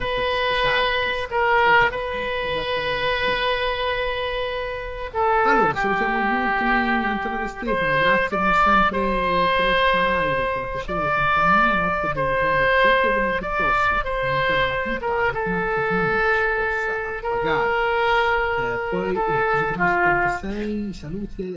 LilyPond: \new Staff \with { instrumentName = "oboe" } { \time 4/4 \tempo 4 = 94 b'2 ais'4 b'4~ | b'1 | a'4 g'2. | c''4 d''4 c''2~ |
c''4 d''2 c''4~ | c''4 d''4 c''4. ais'8 | a'2. ais'4~ | ais'2 a'4 f'4 | }